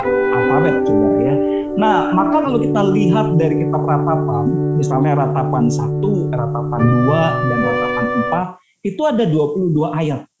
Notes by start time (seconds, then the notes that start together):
0.00 B3 D4 G4 B4
0.43 C4
0.83 D4 A4
1.67 F#4
2.08 E4
2.45 D3 F#4
6.78 B2 D5
7.60 B3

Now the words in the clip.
alfabet, saudara ya. Nah, maka kalau kita lihat dari kitab ratapan, misalnya ratapan 1, ratapan 2, dan ratapan 4, itu ada 22 ayat.